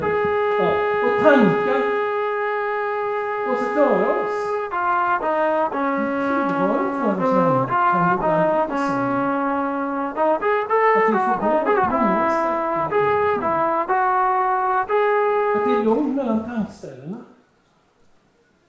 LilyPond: \new Staff \with { instrumentName = "trombone" } { \time 4/4 \tempo 4 = 121 gis'1~ | gis'1~ | gis'4. f'4 dis'4 cis'8~ | cis'2~ cis'8 c'4 f'8~ |
f'8 dis'4 cis'2~ cis'8~ | cis'8 dis'8 gis'8 a'4 fis'8 dis'8 gis'16 fis'16 | e'2 gis'4 e'4 | fis'2 gis'2 | }